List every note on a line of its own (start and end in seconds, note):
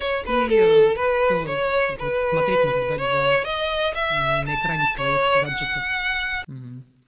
0.00 0.24 C#5
0.26 0.48 B4
0.48 0.96 A4
0.96 1.45 B4
1.46 1.96 C#5
1.98 2.98 B4
2.98 3.44 C#5
3.44 3.94 D#5
3.94 4.44 E5
4.46 4.96 A5
4.97 5.45 C#5
5.45 6.44 F#5